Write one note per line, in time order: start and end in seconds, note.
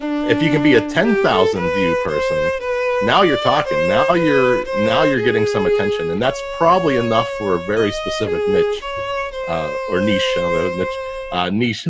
0.00 1.02 D4
1.02 1.28 G4
1.31 1.55 A4
1.55 2.07 B4
2.08 2.60 C5
2.60 3.11 B4
3.15 3.64 D5
3.64 4.12 C5
4.12 4.64 B4
4.65 5.15 C5
5.15 6.19 G#4
6.21 7.76 C#5
7.76 8.26 D#5
8.26 8.78 G#4
8.81 9.31 C#5
9.31 11.37 C5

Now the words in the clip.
if you can be a ten thousand view person now you're talking now you're now you're getting some attention and that's probably enough for a very specific niche uh, or niche. I don't know niche. Uh, niche.